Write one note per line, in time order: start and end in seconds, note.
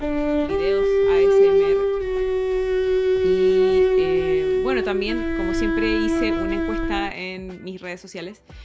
0.00 0.49 D4
0.49 2.00 G4
2.00 5.05 F#4
5.06 7.09 E4